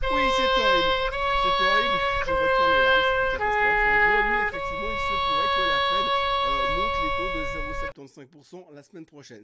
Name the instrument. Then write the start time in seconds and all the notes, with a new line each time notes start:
oboe
0.02 C5
1.11 C#5
2.26 C5
3.39 G#4
4.52 C#5